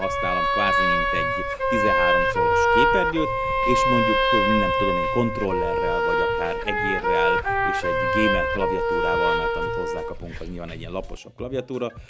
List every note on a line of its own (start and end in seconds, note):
0.00 1.56 C#5
1.59 2.34 C5
2.34 3.12 A#4
3.14 5.48 C5
5.48 6.65 A#4
6.65 7.02 G#4
7.02 7.41 A#4
7.43 7.82 G4
7.82 8.59 C5
8.59 10.14 A#4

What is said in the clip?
használom kvázi mint egy 13 szolos képernyőt, és mondjuk nem tudom én kontrollerrel, vagy akár egérrel, és egy gamer klaviatúrával, mert amit hozzákapunk, az nyilván egy ilyen laposabb klaviatúra,